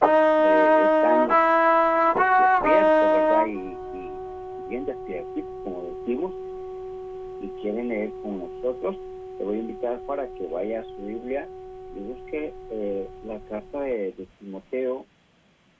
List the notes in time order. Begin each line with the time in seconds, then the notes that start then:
0.02 D#4
1.29 E4
2.17 F#4
2.64 D#4
3.47 F#4